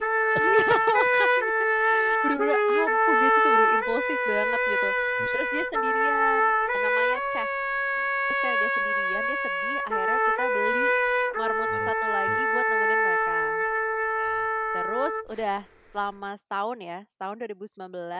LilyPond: \new Staff \with { instrumentName = "trumpet" } { \time 4/4 \tempo 4 = 126 a'2 b'4 a'4~ | a'4 gis'4 a'2 | b'1 | a'2 b'4 cis''4~ |
cis''1~ | cis''8. a'4 b'2 a'16~ | a'1~ | a'1 | }